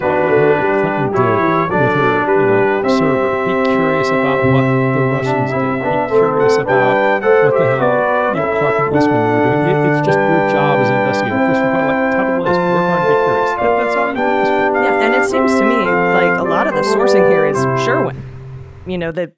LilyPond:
<<
  \new Staff \with { instrumentName = "trumpet" } { \time 4/4 \tempo 4 = 106 b'2 cis''4 d''4 | b'4 e''2.~ | e''2.~ e''16 fis''8 g''16~ | g''8. fis''8 e''8 d''4 e''4 fis''16~ |
fis''4.~ fis''16 g''2~ g''16~ | g''2 a''2 | f''4 g''4 f''4 e''4 | f''4 d''8 c''8 d''4 c''4 | }
  \new Staff \with { instrumentName = "horn" } { \time 4/4 fis'4 g'2 a'4 | g'1~ | g'2~ g'8. a'4 b'16~ | b'8. c''4 b'4 a'4~ a'16~ |
a'4.~ a'16 b'2~ b'16 | c''1 | d''4 g'2. | a'4 g'2. | }
  \new Staff \with { instrumentName = "trombone" } { \time 4/4 d'2 e'4 d'4~ | d'4 c'2.~ | c'4~ c'16 d'8 e'8 d'8 c'4 d'16~ | d'8. a'8 g'8 fis'4 e'4 d'16~ |
d'1 | e'2 f'2~ | f'4 d'2 c'4~ | c'4. b16 a16 b4 e'4 | }
  \new Staff \with { instrumentName = "tuba" } { \time 4/4 b8 a8 g4 fis8 e8 fis4 | g4 c'2~ c'8. c16~ | c4.~ c16 c'8 b8 a4 g16~ | g8. a4 b4 cis'4 d'16~ |
d'8. d4 g2~ g16 | c'2 f4 a4 | ais4 b2 c'4 | f4 g2 c4 | }
>>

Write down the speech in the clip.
about what hillary clinton did with her you know server. Be curious about what the russians did. Be curious about what the hell you know Clark and Eastman were doing. It, it's just your job as an investigator. First and foremost, like top of the list, work hard and be curious. That that's all you can ask for. Yeah, and it seems to me like a lot of the sourcing here is Sherwin. You know, the